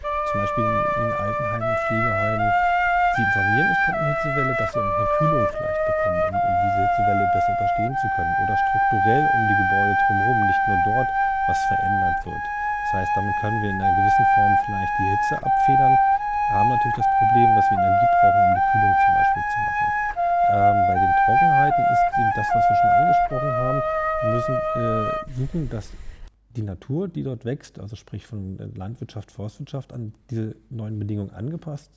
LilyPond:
\new Staff \with { instrumentName = "flute" } { \time 4/4 \tempo 4 = 76 d''2 e''4 f''4 | g''4 e''4 d''4 dis''4 | f''2 g''2~ | g''2.~ g''8 gis''8~ |
gis''4. g''4 gis''4 g''8~ | g''8 gis''4 g''4 f''4 g''8~ | g''8 gis''4 f''4 g''4 f''8 | g''16 gis''16 f''4 dis''2~ dis''8 | }